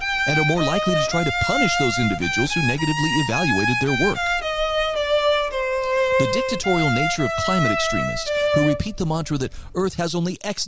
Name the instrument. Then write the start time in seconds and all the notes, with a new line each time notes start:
violin
0.00 G5
0.56 D#5
1.10 F5
2.21 G5
2.49 G#5
2.77 A#5
3.30 G#5
3.86 G5
4.15 F5
4.41 D#5
4.95 D5
5.50 C5
6.63 F5
7.18 E5
8.26 D5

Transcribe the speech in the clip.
and are more likely to try to punish those individuals who negatively evaluated their work. The dictatorial nature of climate extremists who repeat the mantra that Earth has only X